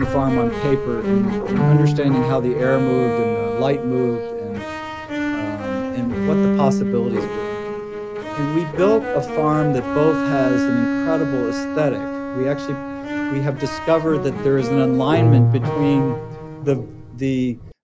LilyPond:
\new Staff \with { instrumentName = "double bass" } { \time 4/4 \tempo 4 = 115 c'8 ais8 gis4 g8 gis16 g16 d4 | dis4 ais2.~ | ais8. dis'4 d'4 c'4 g16~ | g4.~ g16 gis2 dis'16~ |
dis'8. cis'8 b8 ais8 b8 cis'4~ cis'16~ | cis'1~ | cis'4 d'4 dis'4 fis8 gis8 | ais4 ais,4 dis2 | }